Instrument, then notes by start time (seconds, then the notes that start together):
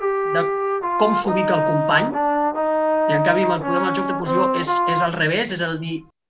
trombone
0.00 G4
0.82 F4
1.27 D#4
2.13 D4
2.54 D#4
3.60 C#4
4.24 C4
4.66 F4